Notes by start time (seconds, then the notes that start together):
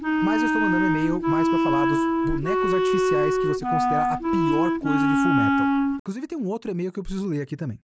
0.00 D#4
1.19 E4
2.42 F#4
3.59 B3
4.19 E4
4.80 C#4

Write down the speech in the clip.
Mas eu estou mandando um e-mail mais para falar dos bonecos artificiais que você considera a pior coisa de Full Metal. Inclusive tem um outro e-mail que eu preciso ler aqui também.